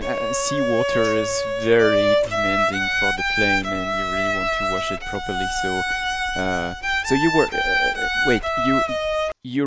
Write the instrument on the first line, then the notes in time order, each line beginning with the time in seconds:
violin
0.01 C#5
1.79 D5
2.30 E5
2.72 F#5
3.17 G5
3.63 E5
5.01 F#5
6.82 G5
7.04 A5
7.51 G5
7.94 F#5
8.42 E5
8.87 D#5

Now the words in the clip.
uh, seawater is very demanding for the plane, and you really want to wash it properly. So, uh, so you were uh, wait, you you